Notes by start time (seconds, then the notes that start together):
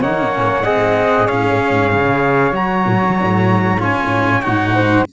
0.00 A#3 D#4 C#5 F#5
0.33 C#4
0.63 C4 G#4 D#5
1.26 C#4 C#5 F5
1.92 C#3
2.51 F#3 F#4 A#5
3.78 C#4 F4 G#5
4.42 D#4 F#4 F#5
4.74 C5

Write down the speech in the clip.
nem úgy teltek az évek, mint most, hogy uh, valaki 30